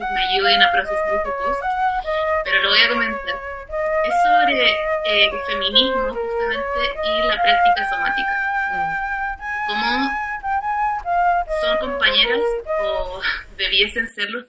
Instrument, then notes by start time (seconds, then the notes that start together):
flute
0.00 F#5
0.42 F5
0.84 D#5
1.24 C#5
1.61 F#5
2.04 D#5
2.45 C#5
3.68 D#5
4.09 F5
4.50 D#5
5.30 C#5
5.71 C5
6.13 A#4
6.53 C#5
6.94 D#5
7.36 F5
7.75 G5
9.38 G#5
10.42 G5
10.60 G#5
11.04 F5
11.46 D#5
11.83 C#5
12.05 C5
12.15 C#5
12.23 A#4
12.65 D#5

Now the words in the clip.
me ayuden a procesar este post, pero lo voy a comentar. Es sobre eh, feminismo justamente y la práctica somática. Mm. Cómo son compañeras o debiesen serlo.